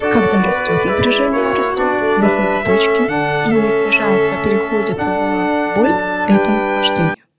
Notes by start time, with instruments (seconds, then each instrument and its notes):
0.00 tuba D4, trombone F#4, violin A4, trumpet D5
0.18 tuba C#4
0.41 tuba B3, violin B4
0.66 tuba A3
0.87 tuba G#3, trombone E4
1.31 tuba A#3, violin F#4, trumpet C#5
1.76 tuba B3, trombone D4, trumpet D5
1.99 tuba A3
2.20 tuba G3, violin B4, trumpet E5
2.64 tuba A3, trombone C#4, violin A4
3.07 tuba D3, trombone D4, trumpet F#5
3.51 tuba A3, trombone C#4, trumpet E5
4.96 trombone D4, tuba D4, trumpet F#5
5.84 tuba F#3, trumpet A5
6.29 tuba G3, violin B4, trumpet G5